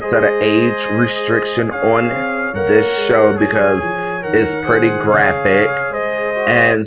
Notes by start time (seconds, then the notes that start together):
0.00 G#3 G#4 C5 D#5
1.70 C#4 C#5 F5
2.10 C4
2.54 A#3 A#4 F#5
2.94 G#3
3.36 F#3 G#4 G#5
3.82 F3
4.21 D#3 A#4 F#5
4.64 G#4 C5
5.07 C#3 C#5 F5
5.89 G#3 C5 D#5
6.34 F#4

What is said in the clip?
set an age restriction on this show because it's pretty graphic. And